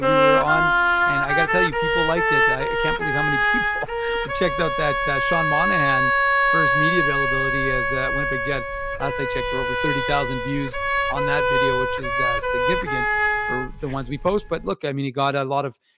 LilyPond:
\new Staff \with { instrumentName = "oboe" } { \time 4/4 \tempo 4 = 140 c'4 f'2 g'8 a'8 | ais'4 a'4 ais'4 gis'4~ | gis'4 ais'4 cis''2~ | cis''1~ |
cis''1~ | cis''4 b'2.~ | b'4 cis''4 b'2 | cis''4 b'4 gis'2 | }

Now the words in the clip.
We were on, and I got to tell you, people liked it. I, I, can't believe how many people checked out that uh, Sean Monahan first media availability as uh, Winnipeg Jet. Last I checked, there were over 30,000 views on that video, which is uh, significant for the ones we post. But look, I mean, he got a lot of